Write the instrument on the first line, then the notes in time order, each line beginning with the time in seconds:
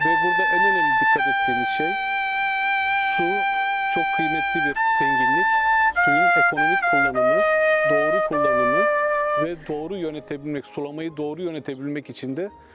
trumpet
0.00 A5
1.18 G5
4.75 A5
5.95 F5
6.56 G5
6.82 F5
7.14 D#5
8.32 D5